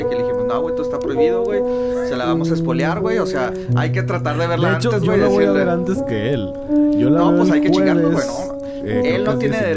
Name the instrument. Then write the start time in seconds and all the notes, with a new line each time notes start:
tuba
0.00 B3
1.14 A#3
1.51 B3
2.22 E3
2.97 F#3
3.67 B2
5.18 B3
5.95 C#4
6.67 D4
8.14 C#4
8.91 B3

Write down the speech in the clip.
Y que le dijimos, no, güey, esto está prohibido, güey. Se la vamos a espolear, güey. O sea, hay que tratar de verla De hecho, antes, yo güey. la voy a decirle- ver antes que él. Yo la No, veo pues el hay que chingarlo, güey, jueves, no. eh, Él no tiene 19.